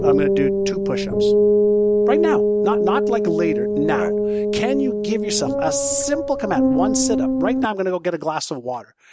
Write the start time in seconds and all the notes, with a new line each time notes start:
0.00 G3
1.11 G#3
5.45 C#4
6.54 C4